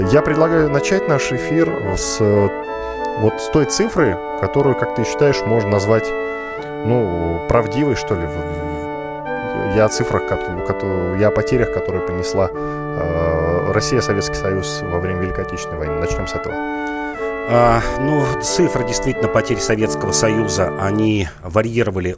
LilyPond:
<<
  \new Staff \with { instrumentName = "trumpet" } { \time 4/4 \tempo 4 = 91 a'4 e''2. | a''4 g''4 fis''2 | e''2 fis''2~ | fis''2 g''4 fis''4 |
e''2. d''4~ | d''1 | e''4 fis''4 e''4 d''4 | e''2 d''2 | }
  \new Staff \with { instrumentName = "horn" } { \time 4/4 e'4. fis'8 gis'4 a'4~ | a'2. b'4~ | b'4 a'2.~ | a'2 b'4 fis'4 |
b'4 a'2.~ | a'1~ | a'2~ a'8 g'8 fis'4 | b'4 a'8 g'8 fis'2 | }
  \new Staff \with { instrumentName = "trombone" } { \time 4/4 cis'4 b4. cis'16 d'16 cis'8 d'8 | e'8 d'8 e'8 cis'8 d'2~ | d'4 cis'4 d'2~ | d'1~ |
d'2 cis'4 fis'4~ | fis'1 | cis'4 d'4 cis'4 d'4~ | d'4 cis'4 a2 | }
  \new Staff \with { instrumentName = "tuba" } { \time 4/4 a4 gis4 e4 a8 b8 | cis'8 b8 cis'8 a8 d'8 cis'8 b8 a8 | g4 a4 d2~ | d4 d'8 cis'8 b4 a4 |
g4 a2 d4~ | d2. fis4 | a4 d'4 a4 b8 a8 | g4 a4 d2 | }
>>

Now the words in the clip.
я предлагаю начать наш эфир с вот с той цифры, которую, как ты считаешь, можно назвать, ну, правдивой, что ли. Я о цифрах, я о потерях, которые понесла э, Россия, Советский Союз во время Великой Отечественной войны. Начнем с этого. А, ну, цифры действительно потерь Советского Союза, они варьировали